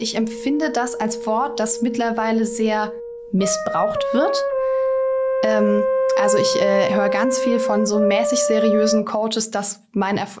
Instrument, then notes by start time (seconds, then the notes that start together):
horn
0.00 A#4
3.39 D#5
3.95 C#5
4.50 C5
7.92 D5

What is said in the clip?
Ich empfinde das als Wort, das mittlerweile sehr missbraucht wird. Ähm, also ich äh, höre ganz viel von so mäßig seriösen Coaches, dass mein, Erf